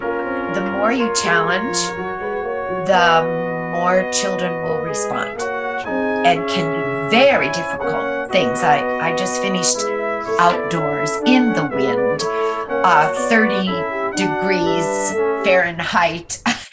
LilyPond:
<<
  \new Staff \with { instrumentName = "trumpet" } { \time 4/4 \tempo 4 = 123 ais'2 cis''2~ | cis''2 dis''2~ | dis''2~ dis''8 e''8 fis''4 | gis''4 e''2 gis''4 |
fis''4 dis''2. | e''4 cis''8 d''8 e''4 fis''4 | e''8 d''8 cis''4 fis''4 d''4 | e''4 fis''4 e''2 | }
  \new Staff \with { instrumentName = "horn" } { \time 4/4 f'2 ais'2~ | ais'8 b'8 cis''4 b'2~ | b'2. cis''4 | gis'2. cis''4~ |
cis''4 b'2.~ | b'4 a'2. | b'4 a'4 cis''4. b'8 | a'8 g'8 fis'4 b'4 a'8 g'8 | }
  \new Staff \with { instrumentName = "trombone" } { \time 4/4 cis'2 f'2 | fis'1~ | fis'2 gis'4 fis'4 | dis'4 cis'2 e'4 |
cis'4 fis'2. | e'2. d'8 cis'8 | b4 e'4 cis'8 fis'4. | e'4 d'2 cis'4 | }
  \new Staff \with { instrumentName = "tuba" } { \time 4/4 ais8 c'8 cis'8 c'8 ais8 gis8 fis8 f8 | fis8 gis8 ais8 fis8 b2~ | b4. ais8 gis4 ais4 | c'4 cis'4 cis4 cis'4 |
ais4 b2. | gis4 a8 b8 cis'4 d'4 | gis4 a4 ais4 b4 | cis'4 d'4 g4 a4 | }
>>